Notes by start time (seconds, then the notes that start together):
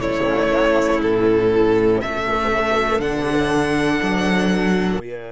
0.00 A3 C#4 E4 C#5
1.01 A2 A4
2.00 A3 A4 E5
2.99 D3 D4 F#5
4.02 F#3